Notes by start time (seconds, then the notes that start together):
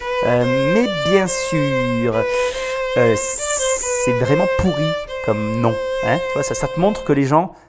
0.00 B4
0.41 C5
0.82 D5
1.26 C5
2.12 B4
2.51 C5
3.38 D5
3.58 C5
3.82 B4
4.23 C5
4.64 D5
5.07 C5